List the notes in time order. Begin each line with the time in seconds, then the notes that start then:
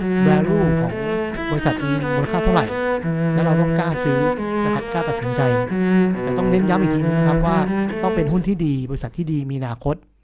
0.00 F#3
0.45 E3
0.90 A3
1.36 E4
1.58 D#4
1.79 C#4
2.01 B3
2.25 A3
2.67 B3
3.03 E3
3.93 B3
4.37 G#3
4.79 A#3
5.22 B3
5.69 F#3
6.14 B2
6.60 D#3
7.00 E3
7.45 F#3
7.66 G3
7.91 A3